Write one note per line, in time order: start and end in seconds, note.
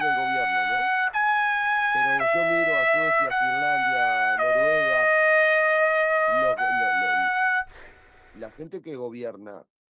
0.00 1.09 F#5
1.13 2.19 G#5
2.19 3.28 E5
3.30 4.38 F#5
4.38 6.57 D#5
6.57 7.66 F#5